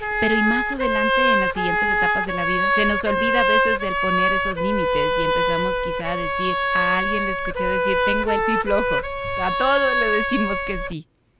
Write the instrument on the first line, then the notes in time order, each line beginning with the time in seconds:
oboe
0.00 G#4
0.78 C5
1.55 G#4
2.27 C#5
3.05 C5
3.79 C#5
4.55 B4
6.03 C#5
7.54 B4
8.26 A4
8.66 B4
9.02 C#5